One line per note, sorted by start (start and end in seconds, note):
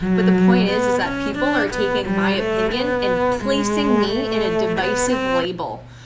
0.00 0.67 F#3
0.67 1.01 B3
1.03 1.35 C#4
1.35 1.69 D4
1.70 2.04 B3
2.06 2.37 G3
2.37 2.71 A3
2.71 3.40 B3
3.40 4.08 G#3
4.08 4.76 A3
4.81 5.10 B3
5.10 5.44 C4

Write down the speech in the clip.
But the point is is that people are taking my opinion and placing me in a divisive label